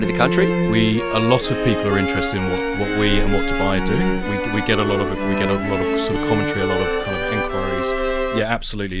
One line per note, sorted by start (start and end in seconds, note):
0.00 0.93 F3
0.00 1.40 F4
0.00 0.93 A4
0.00 0.94 C5
0.93 1.39 A#3
0.93 1.40 A#4
0.93 1.42 C#5
1.40 1.87 C4
1.40 1.87 D#4
1.40 2.32 G#4
1.40 1.89 D#5
1.87 2.81 C#4
1.87 2.35 C#4
1.87 2.35 F5
2.32 2.79 A#3
2.32 2.79 A#4
2.32 3.26 F#5
2.79 3.26 C4
2.79 3.28 D#4
2.79 3.74 G#4
3.26 4.21 C#4
3.26 3.74 C#4
3.26 3.73 F5
3.74 4.20 F#3
3.74 4.21 A#4
3.74 5.15 F#5
4.20 4.67 B3
4.20 5.58 D4
4.20 4.66 B4
4.66 5.17 A3
4.66 5.13 F#4
5.13 5.64 G3
5.13 5.60 B4
5.19 6.13 E5
5.58 6.05 C#4
5.58 6.56 A4
5.65 6.11 A3
6.11 6.55 D3
6.11 6.57 D4
6.11 7.04 F#5
6.55 6.78 D4
6.55 7.04 A4
6.55 7.50 D5
6.81 7.04 C4
7.04 7.50 B3
7.04 8.42 G4
7.04 7.48 G5
7.48 8.42 C4
7.48 8.42 C5
7.48 8.42 E5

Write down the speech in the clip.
to the country. we a lot of people are interested in what, what we and what Dubai are doing. We we get a lot of we get a lot of sort of commentary, a lot of kind of enquiries. Yeah, absolutely.